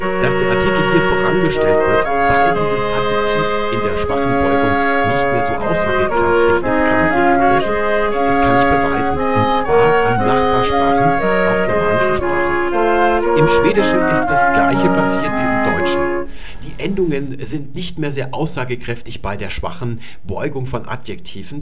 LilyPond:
<<
  \new Staff \with { instrumentName = "flute" } { \time 4/4 \tempo 4 = 118 cis''2. dis''4 | f''4 dis''2. | f''2. dis''4 | cis''4 dis''4 f''4 dis''4 |
f''4. fis''8 gis''4 fis''4~ | fis''4 f''4 dis''2 | cis''4 f''4 cis''4 dis''4 | f''4 dis''2 cis''4 | }
  \new Staff \with { instrumentName = "oboe" } { \time 4/4 ais'2.~ ais'8 c''8 | cis''4 c''2. | cis''2. c''4 | ais'4 gis'4. cis''8 c''4 |
cis''2 dis''4 cis''4 | dis''4. cis''4. c''4 | gis'4 c''4 ais'4 gis'8 fis'8 | f'4 ais'4 gis'2 | }
  \new Staff \with { instrumentName = "clarinet" } { \time 4/4 fis'1 | gis'1~ | gis'2.~ gis'8 fis'8 | f'4 dis'4 f'8 fis'8 gis'4~ |
gis'2. ais'4 | gis'2 ais'4 gis'8 fis'8 | f'2. dis'4 | cis'2 c'4 f'4 | }
  \new Staff \with { instrumentName = "bassoon" } { \time 4/4 fis2. dis4 | cis4 gis2. | cis'2 cis4 gis4 | ais4 c'4 cis'4 gis4 |
cis'2 c'4 ais4 | c'4 cis'4 fis4 gis4 | cis4 a4 ais4 c'4 | cis'4 fis4 gis4 cis4 | }
>>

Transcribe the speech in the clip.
Dass der Artikel hier vorangestellt wird, weil dieses Adjektiv in der schwachen Beugung nicht mehr so aussagekräftig ist grammatikalisch, das kann ich beweisen. Und zwar an Nachbarsprachen, auch germanische Sprachen. Im Schwedischen ist das gleiche passiert wie im Deutschen. Die Endungen sind nicht mehr sehr aussagekräftig bei der schwachen Beugung von Adjektiven.